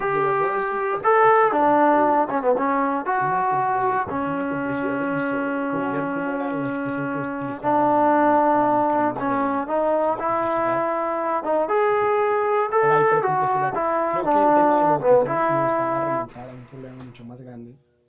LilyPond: \new Staff \with { instrumentName = "trombone" } { \time 4/4 \tempo 4 = 118 g'2 a'4 d'4~ | d'8 cis'16 b16 cis'4 fis'2 | cis'1~ | cis'2. d'4~ |
d'2 cis'4 dis'4 | e'2~ e'8 dis'8 gis'4~ | gis'4 a'4 fis'4 e'4 | d'4. b8 e'2 | }